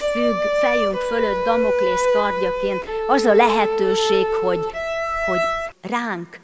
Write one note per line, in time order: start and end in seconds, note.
0.00 0.93 D5
0.93 2.84 B4
2.86 4.73 A4
4.73 5.68 E5